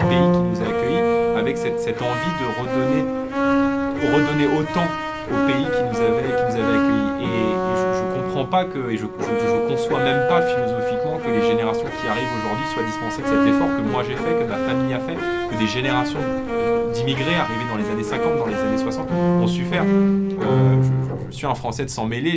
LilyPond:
\new Staff \with { instrumentName = "double bass" } { \time 4/4 \tempo 4 = 91 f4 ais2 dis'4 | c'4 cis'4 d'4 dis'4 | cis'8 b8 ais8 b8 cis'4 fis4~ | fis2 ais4 b4~ |
b4 ais4 dis'2 | cis'4 gis8 ais8 c'4 f'8 dis'8 | d'8 c'8 ais4 dis'4 gis8 ais8 | c'4 f4 g4 c4 | }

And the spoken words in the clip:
pays qui nous a accueillis, avec cette, cette envie de redonner autant au pays qui nous avait, qui nous avait accueillis. Et, je ne comprends pas que, et je, je, conçois même pas philosophiquement que les générations qui arrivent aujourd'hui soient dispensées de cet effort que moi j'ai fait, que ma famille a fait, que des générations euh, d'immigrés arrivés dans les années 50, dans les années 60 ont su faire. Euh, je, je, suis un Français de sang mêlé,